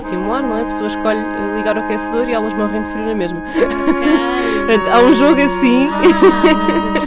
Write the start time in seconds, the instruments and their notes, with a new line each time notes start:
0.00 bassoon G#3, clarinet D#4, oboe C5, flute G#5
3.54 bassoon C#4, clarinet F4, oboe C#5
4.70 bassoon F#3, clarinet F#4, flute A#5
5.31 clarinet F4
5.88 bassoon G3, clarinet D#4, oboe D#5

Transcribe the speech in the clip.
simular, não é? A pessoa escolhe eh, ligar o aquecedor e elas morrem de frio na mesma. Ok. há um jogo assim. Ah, mas o